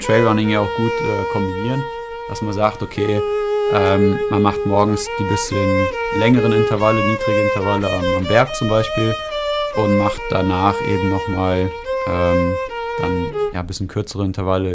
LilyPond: \new Staff \with { instrumentName = "violin" } { \time 4/4 \tempo 4 = 142 b'4 ais'2.~ | ais'2. gis'4~ | gis'1 | ais'4 c''4 ais'4 gis'4 |
cis''4 c''4 ais'8 dis''8 c''8 d''8 | dis''2 d''4 c''4 | ais'1 | c''2 ais'4. gis'8 | }